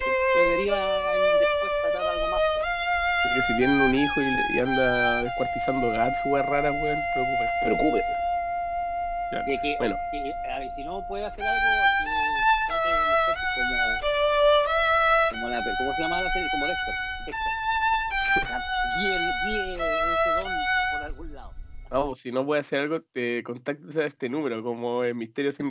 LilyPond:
\new Staff \with { instrumentName = "violin" } { \time 4/4 \tempo 4 = 91 c''4 d''2 dis''4 | f''4. g''8 gis''4 g''4 | f''1~ | f''1~ |
f''4~ f''16 g''4 a''4 e''8.~ | e''16 fis''4 d''4 e''4 fis''8.~ | fis''2~ fis''16 a''4~ a''16 g''8 | fis''2 e''4 fis''4 | }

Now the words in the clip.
siempre deriva en después tratar algo más. Así que si tienen un hijo y, y anda descuartizando gatos, weón, raras, weón, preocúpense. Preocúpese. Claro. Que, que- Bueno. que, a ver, si no puede hacer algo, que trate, no sé, pues como. como la, ¿Cómo se llama la serie? Como Dexter. Dexter. Guíe, guíe ese don por algún lado. Vamos, si no puede hacer algo, te contactes a este número, como el misterio sin